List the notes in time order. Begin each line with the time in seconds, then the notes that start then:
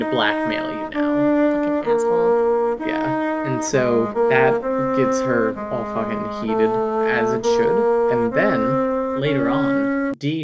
0.00 D#4
0.93 D4
1.84 A#3
2.78 D#4
3.72 G#3
4.14 A#3
4.61 C4
5.55 G#3
6.46 A3
7.42 A#3
8.30 C4
9.23 C#4